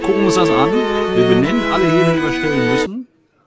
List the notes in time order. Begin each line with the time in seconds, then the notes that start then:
0.00 A3 E4 A4 C#5
0.70 G#3 F#4 D#5
1.07 F#3
1.42 G#3 E4 B4 E5
1.81 E3
2.16 B3 F#5
2.52 D#4 A4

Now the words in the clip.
gucken uns das an. Wir benennen alle Hebel, die wir stellen müssen.